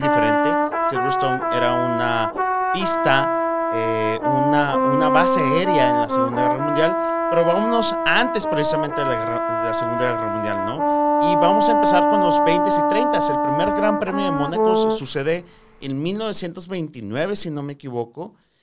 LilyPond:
\new Staff \with { instrumentName = "trombone" } { \time 4/4 \tempo 4 = 128 d'4. e'8 fis'4 e'4~ | e'4 fis'4 e'2~ | e'4 d'4 c'2 | d'4 c'8 d'8 e'2~ |
e'2 dis'4 e'4~ | e'2. d'4~ | d'1~ | d'2 cis'4 a4 | }